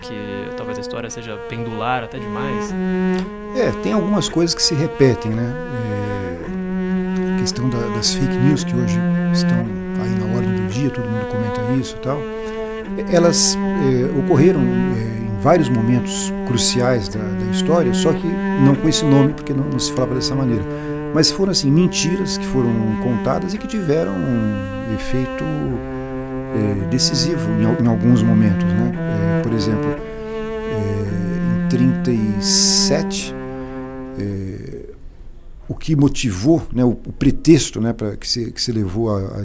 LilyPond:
\new Staff \with { instrumentName = "cello" } { \time 4/4 \tempo 4 = 56 b4 ais4 gis8 fis8 gis4 | ais4 b4 fis4 gis8 fis8 | f4 fis4 b4 a4 | g4 fis4 g2 |
fis4 g8 a8 d2 | g2 c'2 | c4 e4 f4 e8 d8 | a4 f4 g4 c4 | }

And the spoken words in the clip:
Que talvez a história seja pendular até demais? É, tem algumas coisas que se repetem, né? É, a questão da, das fake news que hoje estão aí na ordem do dia, todo mundo comenta isso e tal. Elas é, ocorreram é, em vários momentos cruciais da, da, história, só que não com esse nome, porque não, não, se falava dessa maneira. Mas foram assim mentiras que foram contadas e que tiveram um efeito é, decisivo em, em, alguns momentos. Né? Por exemplo, em 37, o que motivou, né, o, o pretexto né, para que se, que se levou à,